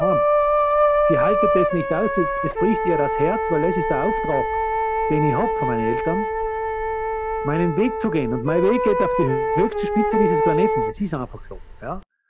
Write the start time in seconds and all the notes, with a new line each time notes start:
0.00 D5
1.68 C#5
2.54 A4
8.45 B4
9.27 A4
9.70 G#4
10.11 A4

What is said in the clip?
heim. Sie haltet das nicht aus, sie, es bricht ihr das Herz, weil das ist der Auftrag, den ich habe von meinen Eltern, meinen Weg zu gehen. Und mein Weg geht auf die höchste Spitze dieses Planeten. Das ist einfach so. Ja?